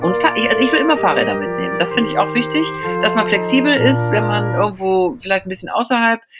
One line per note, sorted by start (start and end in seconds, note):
0.00 0.47 A#3
0.00 0.95 F4
0.00 2.81 A#4
0.00 0.94 D5
0.49 0.96 A3
0.95 1.43 G3
0.95 2.83 G4
0.95 1.40 D#5
1.40 1.90 F3
1.40 1.87 D5
1.90 2.83 D#3
1.90 3.74 C5
2.81 3.76 F3
2.81 3.29 F4
2.81 3.74 A4
3.31 3.78 D#4
3.74 4.70 A#2
3.74 4.71 D4
3.74 4.72 F4
3.74 4.68 A#4